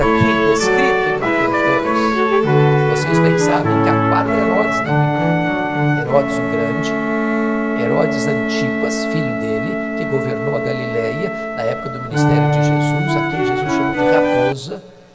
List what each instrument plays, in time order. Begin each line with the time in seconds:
0.00 double bass A3, saxophone E4, violin A4, trumpet C#5
0.59 double bass F#3, saxophone F#4, trumpet D5
1.20 double bass G#3, saxophone E4, violin B4, trumpet E5
1.52 trumpet D5
1.84 double bass A3, trumpet C#5
2.13 saxophone F#4, violin A4
2.28 saxophone G4
2.42 double bass D3, saxophone F#4, trumpet B4
3.02 double bass E3, saxophone E4, violin G#4
3.36 saxophone D4
3.62 double bass A2, saxophone C#4, violin E4, trumpet A4
4.23 double bass A3, violin A4, trumpet E5
4.84 double bass D3, saxophone D4, trumpet F#5
5.17 double bass E3
5.47 double bass F#3
5.75 double bass D3
6.04 double bass A3, saxophone C#4, trumpet E5
12.11 double bass D3, saxophone D4, trumpet F#5
13.03 saxophone E4
13.31 double bass D4, saxophone F#4
13.64 double bass C#4, saxophone E4
13.92 double bass B3, saxophone D4, violin B4
14.24 trumpet G5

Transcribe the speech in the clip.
aqui descrito em Mateus 2? Vocês bem sabem que há quatro Herodes na Bíblia: Herodes o Grande, Herodes Antipas, filho dele, que governou a Galileia na época do ministério de Jesus, a quem Jesus chamou de raposa